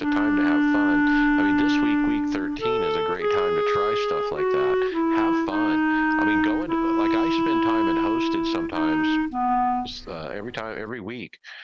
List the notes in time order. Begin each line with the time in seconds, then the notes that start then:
0.00 D4
2.58 A4
3.19 G#4
4.33 F#4
4.91 E4
5.48 D#4
6.66 E4
8.70 D#4
9.29 B3